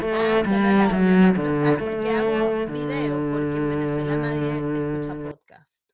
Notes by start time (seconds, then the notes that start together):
0.00 A3
0.45 G3
0.91 F#3
1.36 D3
1.78 A3
2.67 D3